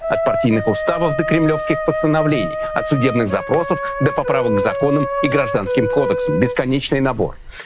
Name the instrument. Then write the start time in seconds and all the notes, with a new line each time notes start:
flute
0.00 E5
0.48 D#5
3.27 C#5
4.22 B4
4.67 C#5
5.64 B4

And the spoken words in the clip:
От партийных уставов до кремлевских постановлений, от судебных запросов до поправок к законам и гражданским кодексам. Бесконечный набор.